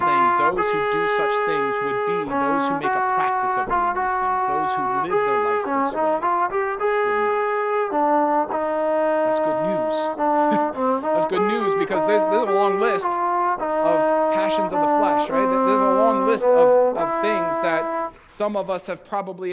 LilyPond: \new Staff \with { instrumentName = "trombone" } { \time 4/4 \tempo 4 = 106 f'4 gis'2. | cis'4 fis'4. f'8 fis'4~ | fis'4 gis'4 cis'8 dis'8 f'8 g'8 | gis'2 d'4 dis'4~ |
dis'2 d'4 c'8 dis'8 | gis'8 g'8 dis'4 g'4 f'4 | dis'2 d'4 c'4~ | c'4 b4 e'2 | }